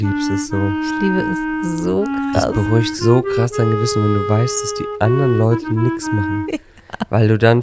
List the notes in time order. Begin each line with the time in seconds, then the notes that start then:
0.00 D4
0.47 D#4
1.96 C#4
2.47 D#4
2.97 F4
3.22 G4
3.50 G#4
5.00 F#4
5.47 E4
5.61 D#4
5.74 E4
5.98 D#4